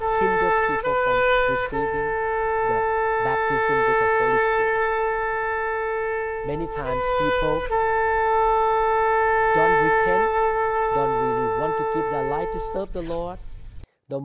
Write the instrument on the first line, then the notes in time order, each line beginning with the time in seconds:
oboe
0.00 A4
0.83 B4
1.71 A4
6.84 B4
7.69 A4